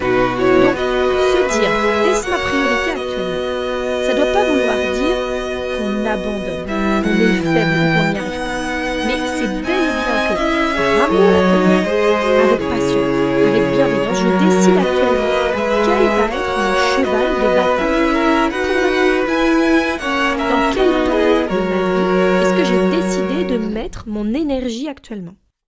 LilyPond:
<<
  \new Staff \with { instrumentName = "violin" } { \time 4/4 \tempo 4 = 81 b'8 cis''8 dis''4 e''4 fis''4 | dis''1~ | dis''4 e''8 fis''8 g''4 fis''4~ | fis''4 gis''4 e''4 dis''4~ |
dis''4 cis''2. | dis''4 e''4 fis''4 dis''4 | e''4 fis''4 gis''4 fis''8 e''8 | dis''4 cis''2. | }
  \new Staff \with { instrumentName = "violin" } { \time 4/4 fis'4 b'2 cis''4 | b'1~ | b'1~ | b'4 dis''4. cis''4. |
c''4 gis'2 ais'4 | b'2 cis''4 b'4~ | b'8 ais'8 b'2 cis''8 ais'8 | fis'8 gis'8 ais'2. | }
  \new Staff \with { instrumentName = "viola" } { \time 4/4 dis'8 e'8 fis'4 gis'4 fis'4~ | fis'1~ | fis'4 e'2 dis'4~ | dis'2 e'8 gis'8 a'8 dis'8 |
gis'8 fis'8 e'2 fis'4~ | fis'4 gis'4 fis'2 | e'4 fis'4 e'4 cis'4 | dis'8 e'8 fis'2. | }
  \new Staff \with { instrumentName = "cello" } { \time 4/4 b,4 b8 ais8 gis4 ais4 | b1~ | b4 g8 fis8 e4 b4~ | b4 c'4 cis'4 fis4 |
gis4 cis2 fis4 | b8 ais8 gis4 ais4 b4 | cis'4 dis'4 e'4 ais4 | b4 fis2. | }
>>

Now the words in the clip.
Donc, se dire est-ce ma priorité actuellement? Ça ne doit pas vouloir dire qu'on abandonne, qu'on est faible ou qu'on n'y arrive pas. Mais c'est bel et bien que, par amour pour moi, avec patience, avec bienveillance, je décide actuellement quel va être mon cheval de bataille pour maintenant. Dans quel pan de ma vie est-ce que j'ai décidé de mettre mon énergie actuellement?